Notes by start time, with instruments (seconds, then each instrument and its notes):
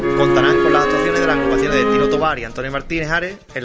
0.00 cello C#3, viola F4, clarinet G#4, oboe C#5
0.56 cello C#4
0.81 cello C4, viola D#4
1.10 cello A#3, viola C#4
1.41 clarinet G4
1.65 cello G#3, viola C4, clarinet G#4, oboe D#5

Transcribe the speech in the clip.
Contarán con las actuaciones de las agrupaciones de Tino Tobar y Antonio Martínez Ares en